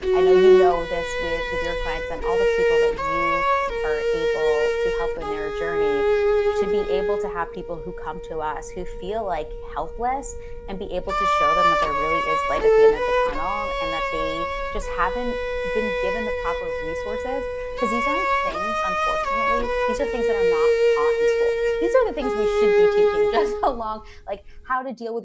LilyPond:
\new Staff \with { instrumentName = "viola" } { \time 4/4 \tempo 4 = 81 fis'4 b'2 ais'4 | cis''4 ais'2 gis'4~ | gis'2 ais'2~ | ais'2. d''4 |
cis''4 a'8 b'8 cis''2 | b'1 | cis''4 dis''4 cis''8 b'8 ais'4~ | ais'2 gis'2 | }